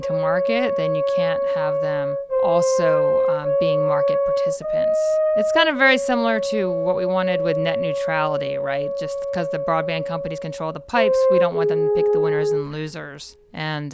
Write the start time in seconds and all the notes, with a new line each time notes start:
0.00 C#5
2.29 C5
3.41 C#5
4.60 D#5
5.72 C#5
10.94 C5
11.51 G#4